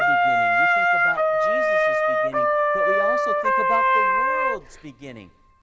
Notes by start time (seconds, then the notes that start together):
0.00 F5
1.16 D#5
2.33 D5
3.44 C5